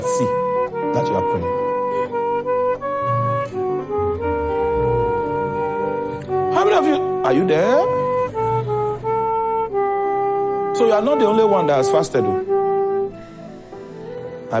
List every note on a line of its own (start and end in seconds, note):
0.00 0.69 B4
0.71 1.39 A#4
1.39 2.08 B4
2.09 2.42 A#4
2.42 2.77 B4
2.78 3.47 C#5
3.49 3.83 F#4
3.85 4.17 G#4
4.17 6.23 A#4
6.23 7.61 F#4
7.61 8.29 B4
8.32 8.63 A4
8.63 8.97 G#4
9.02 9.68 A4
9.68 11.06 G4
11.06 11.71 A4
11.71 12.06 G4
12.10 12.44 F#4
12.44 13.13 G4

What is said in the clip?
see that you are praying. How many of you are you there? So you are not the only one that has fasted. I